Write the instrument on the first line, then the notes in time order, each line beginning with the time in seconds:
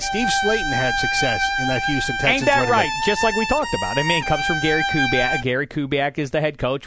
violin
0.00 G5
2.40 A5
3.62 A#5
4.22 G5